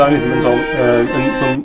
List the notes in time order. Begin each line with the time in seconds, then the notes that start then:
0.00 D#3 D#4 A#4 G5
0.52 D#4
0.80 D4
1.05 C4 C5 A5